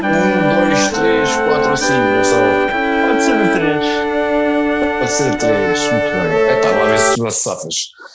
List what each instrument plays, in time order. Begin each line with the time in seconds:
0.00 bassoon G3, cello D4, horn B4, trumpet G5
0.89 bassoon A3, cello C4, horn A4, trumpet F#5
1.79 bassoon B3, cello D4, horn G4, trumpet G5
2.71 bassoon C#4, cello E4, horn A4
3.60 cello D4, bassoon D4, trumpet F#5
5.38 bassoon D3, cello A4, horn D5
6.29 bassoon A3, horn C#5, trumpet E5
6.71 cello G4